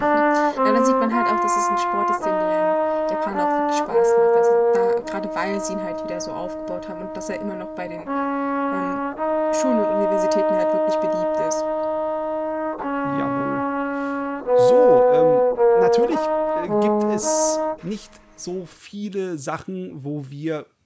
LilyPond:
\new Staff \with { instrumentName = "trombone" } { \time 4/4 \tempo 4 = 108 d'4 c'4 f'2 | dis'2 d'4 ais4~ | ais4 dis'2.~ | dis'2~ dis'8 cis'4.~ |
cis'8 dis'2.~ dis'8~ | dis'2. cis'4~ | cis'2 b2 | ais4 dis'4 gis4 dis'4 | }